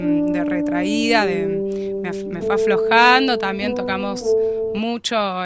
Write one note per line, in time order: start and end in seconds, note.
0.00 1.18 D4
1.18 2.38 G3
2.39 3.59 A3
3.61 4.21 B3
4.21 4.79 A3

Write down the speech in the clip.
de retraída, de, me, af- me fue aflojando, también tocamos mucho